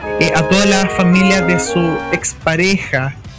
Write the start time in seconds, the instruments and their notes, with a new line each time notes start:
0.00 tuba G#3, trombone D#4, horn C5, trumpet G#5
0.58 trombone G#4, trumpet D#5
0.85 trombone F#4, horn A#4
1.11 tuba C#4, trombone F4, horn G#4, trumpet F5
1.39 tuba C4, trombone D#4
1.65 tuba A#3, trombone C#4, horn A#4, trumpet G5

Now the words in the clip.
a toda la familia de su expareja